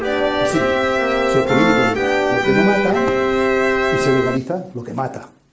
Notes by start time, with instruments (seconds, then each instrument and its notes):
0.00 double bass B3, horn D4, trumpet G4, violin D5
0.50 horn C4, double bass C4, violin E5
0.98 double bass A#3
1.46 double bass A3, trumpet A4, violin F5
1.94 double bass B3, horn D4, trumpet G4, violin G5
2.41 double bass G3, horn G4, trumpet B4
2.93 double bass C4, trumpet C5, violin E5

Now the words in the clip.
Pues sí, se prohíbe lo que no mata y se legaliza lo que mata,